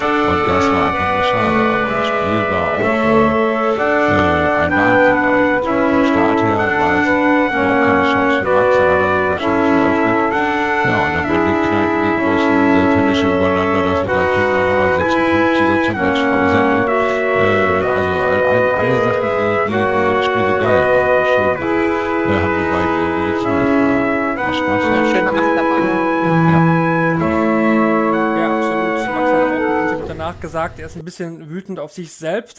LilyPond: <<
  \new Staff \with { instrumentName = "trumpet" } { \time 4/4 \tempo 4 = 64 fis''2 e''2 | fis''4 g''8 fis''8 e''4 fis''4~ | fis''4 d''4 e''4 fis''4 | e''2. fis''4 |
gis''4 fis''4 e''4 dis''4~ | dis''8 e''8 fis''4 dis''4 b'4~ | b'4 e''4 fis''4 gis''4~ | gis''4 e''4 fis''2 | }
  \new Staff \with { instrumentName = "saxophone" } { \time 4/4 d''2. cis''4 | d''4 b'4. a'4 b'8 | cis''4 b'4 a'2 | gis'4 a'4 cis''4 b'4~ |
b'4 cis''2 b'4~ | b'4 cis''4 b'4 gis'4~ | gis'2 b'2~ | b'4 cis''2 b'8 a'8 | }
  \new Staff \with { instrumentName = "clarinet" } { \time 4/4 a'4 b'2 a'4~ | a'4 d'4 e'4 d'4 | cis'4 fis'4 e'4 d'4 | e'2 a'4 fis'4 |
e'4 cis'4 fis'2 | gis'4 fis'2 e'4~ | e'2 dis'4 e'4~ | e'2. dis'4 | }
  \new Staff \with { instrumentName = "double bass" } { \time 4/4 d'8 cis'8 b8 a8 gis4 a4 | d'4 b4 cis'4 d'4 | ais4 b4 cis'4 d'4~ | d'4 cis'2 dis'4 |
e'4 ais2 b4 | ais8 gis8 ais4 b4 e'4 | dis'4 cis'4 b8 a8 gis8 fis8 | e4 a2 b4 | }
>>